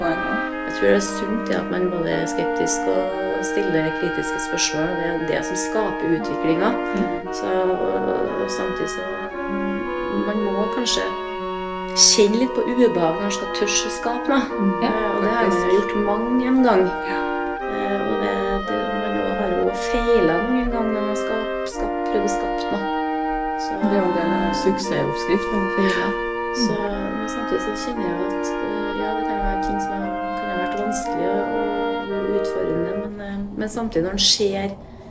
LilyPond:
<<
  \new Staff \with { instrumentName = "flute" } { \time 4/4 \tempo 4 = 58 dis''2 f''4 g''4~ | g''4 gis''4 f''4 fis''4 | gis''2 ais''2~ | ais''4 gis''4 ais''2 |
g''2 f''2 | dis''4 f''4 g''4 a''4 | ais''2 gis''2 | g''4 f''2 dis''4 | }
  \new Staff \with { instrumentName = "oboe" } { \time 4/4 g'8 gis'8 ais'2.~ | ais'1 | dis''4 cis''2. | dis''2 d''2 |
ais'4 dis''2 d''4 | c''4 ais'2 c''4 | d''2 dis''4 ais'4~ | ais'4 c''4 ais'2 | }
  \new Staff \with { instrumentName = "clarinet" } { \time 4/4 dis'2 d'4 dis'4~ | dis'2 f'4 fis'4~ | fis'4 f'4 fis'2~ | fis'4 f'8 dis'8 f'2 |
dis'8 f'8 g'4 c''4 ais'4 | g'4 f'4 dis'2 | f'2 dis'4 f'4 | dis'4. d'16 c'16 d'4 g'4 | }
  \new Staff \with { instrumentName = "bassoon" } { \time 4/4 c'4 g4 ais4 dis4~ | dis4 dis'4 d'4 dis'8 ais8 | b8 gis8 cis'8 b8 ais8 gis8 fis4 | b2 ais2 |
dis'8 d'8 c'8 ais8 a4 ais4 | c'4 d'4 dis'4 c'4 | ais2 c'4 d'4 | dis'4 gis4 ais4 dis4 | }
>>